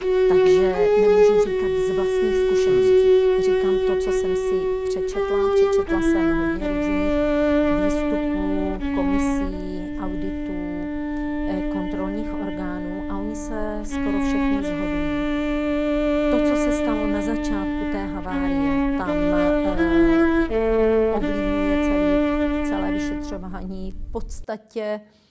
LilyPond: \new Staff \with { instrumentName = "viola" } { \time 4/4 \tempo 4 = 82 fis'4 gis'4 fis'2~ | fis'2. g'4 | e'4 d'2. | cis'4 d'2.~ |
d'2. cis'4 | d'1~ | d'4 cis'4 d'4 e'4 | a4 d'2. | }